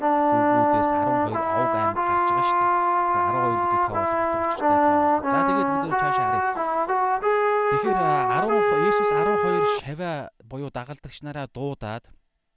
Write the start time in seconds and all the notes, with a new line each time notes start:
0.00 D4
1.33 E4
1.96 F4
3.94 E4
4.59 D4
5.22 C#4
5.90 F#4
6.55 E4
6.88 F#4
7.22 G#4
7.84 F#4
8.48 G#4